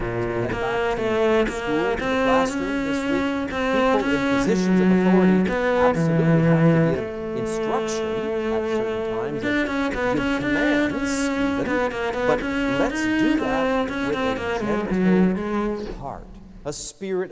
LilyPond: \new Staff \with { instrumentName = "cello" } { \time 4/4 \tempo 4 = 121 ais,4 ais4 a4 ais4 | c'4 cis'2 c'4 | cis'4 fis2 b4 | e2 a2~ |
a2. d'8 cis'8 | b8 cis'8 d'4 cis'4. b8 | ais8 b8 cis'4 dis'4 c'4 | cis'8 c'8 ais8 gis8 fis4 gis4 | }